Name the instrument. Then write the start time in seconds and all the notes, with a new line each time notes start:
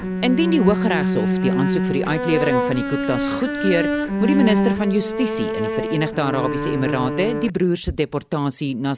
cello
0.00 F#3
2.08 B3
2.73 C#4
3.43 D4
4.08 G3
4.76 A3
6.12 D3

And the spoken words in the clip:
Indien die Hooggeregshof die aansoek vir die uitlewering van die Guptas goedkeur, moet die minister van Justisie in die Verenigde Arabiese Emirate die broers se deportasie na